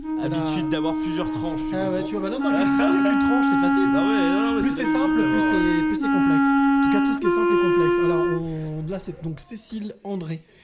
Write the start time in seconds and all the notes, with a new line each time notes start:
0.00 D#4
2.37 C#4
4.81 D#4
5.99 C#4
7.21 F4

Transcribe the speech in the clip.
Voilà. Habitude d'avoir plusieurs tranches, tu Ah ouais, tu vois, bah non, il y a qu'une tranche, c'est facile. Ah ouais, non, non, mais plus c'est simple, plus c'est plus c'est complexe. En tout cas, tout ce qui est simple est complexe. Alors, on, là, c'est donc Cécile André